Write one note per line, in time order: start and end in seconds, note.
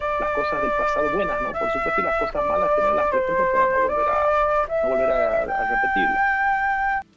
0.00 1.53 D5
1.53 2.31 E5
2.33 3.11 D5
3.11 3.88 C5
3.88 4.66 D5
4.68 5.46 E5
5.47 7.02 G5